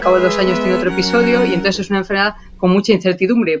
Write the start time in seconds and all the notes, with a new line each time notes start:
0.00 G#3 G#4 B4 E5
0.44 B3
0.85 F#3 C#4 A#4 F#5